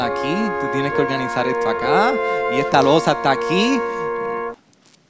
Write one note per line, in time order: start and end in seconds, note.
0.00 0.90 C#4
0.00 4.54 F4
0.00 0.91 G#4
0.00 1.80 C#5
0.90 1.81 A#3
0.90 1.82 A#4
1.80 2.74 A3
1.80 2.71 C5
1.80 2.71 F5
2.71 4.54 A#3
2.71 4.53 A#4
2.71 4.53 C#5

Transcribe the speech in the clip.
aquí, tú tienes que organizar esto acá, y esta losa está aquí,